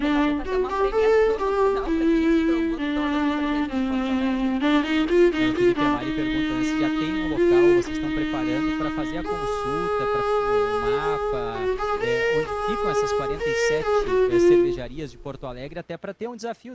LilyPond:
\new Staff \with { instrumentName = "viola" } { \time 4/4 \tempo 4 = 130 d'4 fis'8 g'8 a'4 g'4 | e'2 d'2 | c'2 d'8 dis'8 f'8 dis'8 | f'8 d'8 dis'2. |
f'4 dis'2. | gis'1~ | gis'4 fis'8 gis'8 ais'4 gis'4~ | gis'4 ais'4 gis'8 fis'8 f'4 | }